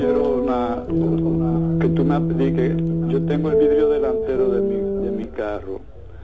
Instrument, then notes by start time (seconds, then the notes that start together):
tuba
0.00 B3
0.88 E3
3.47 A3
4.35 G3